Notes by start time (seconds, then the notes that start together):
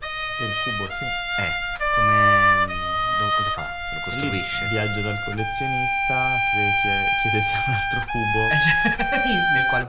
0.02 D#5
0.89 F5
1.79 D5
2.67 D#5
3.57 F5
5.37 G5
8.07 G#5
8.98 G5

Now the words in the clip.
del cubo sì eh come mm, dove, cosa fa? Se lo costruisce? Lì viaggia dal collezionista, chiede, chiede se ha un altro cubo eh, cioè, nel quale